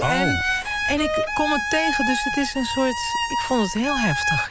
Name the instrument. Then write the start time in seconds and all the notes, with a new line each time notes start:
violin
0.00 F#5
0.64 G#5
0.97 D#5
1.26 G#5
2.54 A#5
3.83 G#5